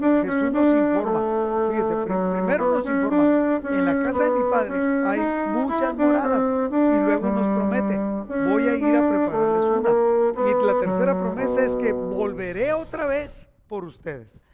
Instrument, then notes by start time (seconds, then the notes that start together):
bassoon
0.00 D4
0.25 C#4
0.52 D4
1.03 A3
2.07 F#3
2.57 B3
2.83 C#4
3.09 D4
3.62 C#4
4.12 B3
4.68 C#4
5.15 D#4
5.68 E4
5.97 D4
6.21 C4
6.70 D4
7.21 G3
8.28 C#4
8.80 D4
9.31 A3
9.82 A#3
10.34 B3
10.84 F#3
11.37 B2